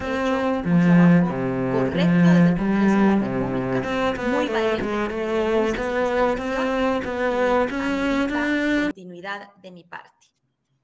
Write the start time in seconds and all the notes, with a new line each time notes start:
0.00 C4
0.64 F3
1.28 C3
1.92 F3
2.58 G3
3.20 C3
3.83 C4
4.15 B3
4.46 A3
4.81 G#3
5.10 A3
5.76 B3
6.37 C4
7.04 B3
7.69 C#4
8.29 D4